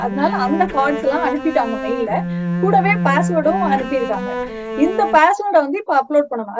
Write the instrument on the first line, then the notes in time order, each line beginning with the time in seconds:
cello
0.00 G3
0.71 A3
1.03 B3
1.36 C4
2.09 F3
3.43 G3
3.82 C4
4.13 B3
4.47 A3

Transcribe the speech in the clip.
அதனால அந்த கார்ட்ஸ் எல்லாம் அனுப்பிட்டாங்க மெயில்ல கூடவே பாஸ்வேர்டும் அனுப்பியிருக்காங்க. இந்த பாஸ்வேர்டை வந்து இப்ப அப்லோட் பண்ணணும்.